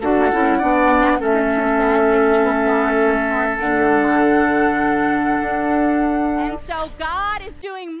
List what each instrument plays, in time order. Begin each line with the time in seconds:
0.00 bassoon D4, clarinet F#4, oboe A4, flute F#5
0.32 bassoon C#4, clarinet E4
0.58 bassoon B3, clarinet D4, oboe D5
1.19 bassoon A3, clarinet C#4, oboe A4, flute E5
3.57 bassoon D3, clarinet D4, flute F#5
5.41 bassoon D4